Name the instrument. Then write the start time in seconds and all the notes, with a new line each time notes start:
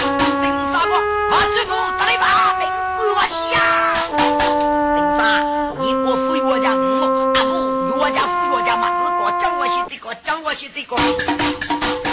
trombone
0.01 C#4
0.82 G#4
1.67 F#4
3.30 E4
4.10 D4
5.75 C4
8.23 F4